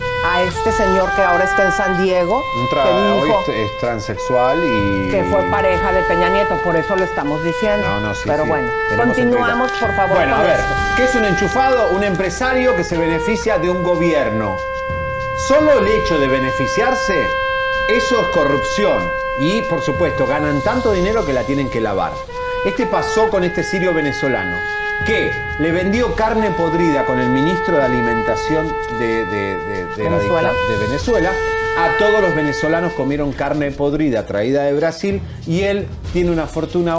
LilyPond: \new Staff \with { instrumentName = "oboe" } { \time 4/4 \tempo 4 = 58 b'8 a'8 g'4 c''2 | b'4 a'2 b'4 | a'4 g'2. | gis'8 ais'8 c''2.~ |
c''1~ | c''4. b'8 a'8 gis'4.~ | gis'4. a'2~ a'8~ | a'4 b'4 a'2 | }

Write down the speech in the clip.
a este señor que ahora está en San Diego, Un tra- que hoy dijo es, es transexual y. que fue pareja de Peña Nieto, por eso lo estamos diciendo. No, no, sí. Pero sí. bueno, Tenemos continuamos, entrevista. por favor. Bueno, con a ver, esto. ¿qué es un enchufado? Un empresario que se beneficia de un gobierno. Solo el hecho de beneficiarse, eso es corrupción. Y, por supuesto, ganan tanto dinero que la tienen que lavar. Este pasó con este sirio venezolano que le vendió carne podrida con el ministro de Alimentación de, de- de- de la Venezuela. dicta- de Venezuela. A todos los venezolanos comieron carne podrida traída de Brasil y él tiene una fortuna